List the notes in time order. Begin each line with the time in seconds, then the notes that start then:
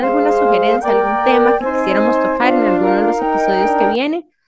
0.00 G#3 G#4 C5 F5
0.80 A#3 A#4 D5 G5
1.58 C4 D#4 C5 G#5
2.39 D4 F4 F5
2.80 A#4
3.16 D#4 G5
3.57 D4